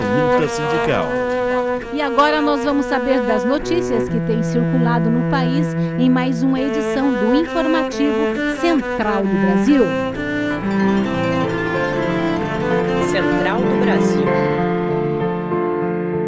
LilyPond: \new Staff \with { instrumentName = "cello" } { \time 4/4 \tempo 4 = 133 b4 ais4 b2 | ais2 b2 | b,4 e2.~ | e2~ e8 a4 b8~ |
b8 c'4 a4 d'8 c'8 b8 | a8 g4 c'4 d'4 g8~ | g8 c'4 f'4 e'4 a8 | b8 c'8 d'4 g2 | }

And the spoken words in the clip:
luta sindical. E agora nós vamos saber das notícias que têm circulado no país em mais uma edição do Informativo Central do Brasil. Central do Brasil.